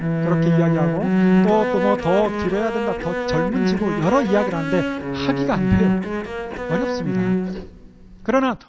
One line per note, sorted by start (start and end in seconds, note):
0.00 1.01 E3
1.01 1.49 F#3
1.49 1.99 B3
1.99 2.24 A#3
2.26 2.49 G#3
2.49 3.00 A#3
3.01 3.52 B3
3.52 3.77 F#3
3.78 4.02 G#3
4.02 4.25 A#3
4.25 4.51 B3
4.51 5.01 C#4
5.01 5.51 C#3
5.52 6.03 F#3
6.04 6.25 G#3
6.25 6.50 A#3
6.57 7.04 B3
7.04 7.54 F#3